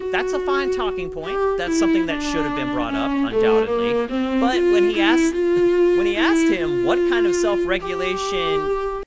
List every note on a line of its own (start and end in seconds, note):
0.00 1.22 F#4
1.23 1.65 G4
1.66 2.07 E4
2.07 2.87 D4
2.87 3.29 C#4
3.32 3.66 A3
3.66 4.08 A#3
4.09 4.50 C4
4.52 4.93 F4
4.95 5.32 E4
5.32 6.15 F4
6.16 6.56 E4
6.56 7.79 F4
7.80 9.03 G4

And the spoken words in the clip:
that's a fine talking point. That's something that should have been brought up undoubtedly. But when he asked when he asked him what kind of self-regulation